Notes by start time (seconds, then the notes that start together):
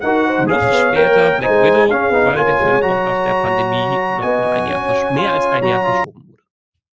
0.00 D#4 F#4 A#4 F#5
0.26 C5
0.46 C#4 G#4 C#5 F5
0.71 B3
0.94 A#3 A#4 G5
1.41 D#4 C5 G#5
1.47 G#3
1.87 C#4 G#4 F5
2.10 B3 D#4
2.35 A#3 F4 C#5 G#5
2.60 G#3
2.81 F#3 F#4 A#5
4.21 B3 D#5 G#5
4.66 C#4 C#5
5.16 F4
5.61 F#3 F#4 A#5
5.84 F4